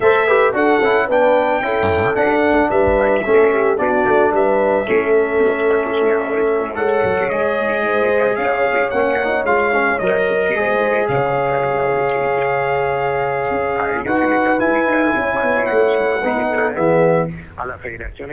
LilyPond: <<
  \new Staff \with { instrumentName = "trumpet" } { \time 4/4 \tempo 4 = 111 e''4 fis''4 g''2 | fis''4 e''2 d''4 | e''1~ | e''8 fis''4 dis''2 f''8~ |
f''8 fis''4 f''4 dis''4.~ | dis''8 f''2.~ f''8~ | f''2 fis''4 gis''4~ | gis''4 fis''2 e''4 | }
  \new Staff \with { instrumentName = "horn" } { \time 4/4 c''8 b'8 a'4 b'4 a'4~ | a'4 b'4 a'8 g'8 fis'4 | b'4 a'2.~ | a'8 cis''2 c''4 cis''8~ |
cis''2.~ cis''8 c''8~ | c''8 cis''2.~ cis''8~ | cis''2 b'2 | cis''2 b'8 a'8 gis'4 | }
  \new Staff \with { instrumentName = "trombone" } { \time 4/4 a'8 g'8 fis'8 e'8 d'4 e'4 | d'2 cis'4 d'4~ | d'4 cis'2.~ | cis'8 a'4 gis'2~ gis'8~ |
gis'8 cis'8 dis'8 f'8 cis'8 ais'4 gis'8~ | gis'1~ | gis'2 fis'4 e'4~ | e'2 dis'4 b4 | }
  \new Staff \with { instrumentName = "tuba" } { \time 4/4 a4 d'8 cis'8 b4 cis'4 | d'4 g4 a4 b8 a8 | g4 a2.~ | a8 gis8 fis8 gis2 cis'8~ |
cis'8 ais4 gis4 fis4 gis8~ | gis8 cis2.~ cis8~ | cis4 cis'4 dis'4 e'8 dis'8 | cis'8 b8 a4 b4 e4 | }
>>